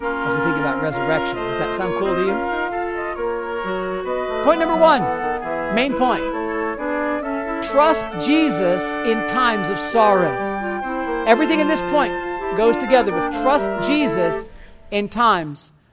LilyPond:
<<
  \new Staff \with { instrumentName = "flute" } { \time 4/4 \tempo 4 = 133 ais'2 f''4 dis''4 | cis''8 dis''8 f''4. dis''8 cis''4~ | cis''4 dis''4 e''4 fis''4 | e''4 b'4 cis''4 d''4 |
e''2 fis''2~ | fis''2 g''2~ | g''4 a''2.~ | a''4 g''8 f''8 e''2 | }
  \new Staff \with { instrumentName = "oboe" } { \time 4/4 f'2 ais'4 c''4 | cis''8 c''8 ais'4 a'4 ais'4~ | ais'4 b'2 a'4 | gis'4 b'4 a'4 gis'4 |
a'4 cis''4 d''2~ | d''1 | c''1 | f''4 d''8 c''8 ais'4 a'4 | }
  \new Staff \with { instrumentName = "clarinet" } { \time 4/4 cis'2 f'2~ | f'1 | fis'2 b2~ | b4 e'2 d'4 |
cis'8 e'8 a'2.~ | a'2 g'4. f'8 | e'4 f'2~ f'8 g'8 | f'8 e'8 d'4 g'8 f'8 e'8 g'8 | }
  \new Staff \with { instrumentName = "bassoon" } { \time 4/4 ais4. c'8 cis'4 a4 | ais8 c'8 cis'8 dis'8 f'4 ais4 | fis4 b8 a8 gis8 fis8 e8 dis8 | e4 gis4 a4 b4 |
cis'4 a4 d'2~ | d'2 b4 g4 | c'8 ais8 a8 g8 f4 f'8 e'8 | d'8 c'8 ais8 a8 g4 a4 | }
>>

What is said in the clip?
as we think about resurrection. Does that sound cool to you? Point number one, main point trust Jesus in times of sorrow. Everything in this point goes together with trust Jesus in times